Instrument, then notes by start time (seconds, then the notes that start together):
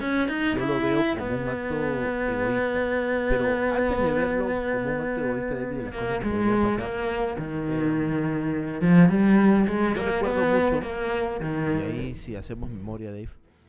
cello
0.00 C#4
0.28 D#4
0.59 E4
1.18 B3
5.92 A#3
6.23 G#3
6.79 A#3
7.38 D#3
8.81 F3
9.09 G3
9.67 G#3
9.95 A#3
10.25 B3
10.82 A#3
11.40 D#3